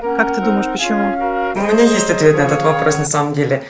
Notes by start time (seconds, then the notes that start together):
0.00 A#3 C#4 A#4 F#5
0.39 C4 D#4
0.78 C#4 F4 G#4 F5
1.17 F#4 A#4
1.53 G#3 G#4 C5 D#5
1.91 F#3
2.31 F3 C#5 F5
2.72 C#3
2.89 F#5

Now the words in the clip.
Как ты думаешь, почему? У меня есть ответ на этот вопрос на самом деле.